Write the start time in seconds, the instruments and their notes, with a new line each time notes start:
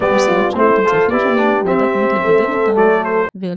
0.00 tuba G3, trombone B3, horn G4, trumpet D5
0.27 horn F4
0.54 tuba A3, trombone C4, horn E4, trumpet C5
0.83 trombone F4, horn A4
1.09 tuba B3, trombone E4, horn G4, trumpet D5
1.37 trombone D4
1.65 tuba C4, trombone C4, trumpet E5
2.22 tuba A3, horn A4
2.73 tuba F#3, trombone A3, trumpet D5
3.04 trumpet C5